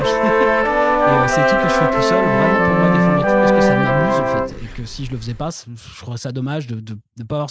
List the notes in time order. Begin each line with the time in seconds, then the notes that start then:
0.00 A3 E4 A4 C5
0.63 B3 D4 D5
0.99 G4
1.29 C4 E5
1.59 B3
1.92 A3 A4
2.23 G3
2.57 F3 D5
3.21 G3 B3 G4
3.84 C3 E4 C5